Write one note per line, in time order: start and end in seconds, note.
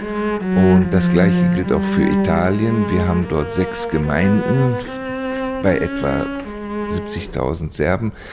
0.00 0.41 G#3
0.41 0.81 F#3
0.82 1.63 F3
1.63 2.43 G3
2.43 3.23 G#3
3.23 4.04 A#3
4.04 4.85 B3
4.86 5.65 C4
5.65 6.43 C#4
6.43 7.25 G#3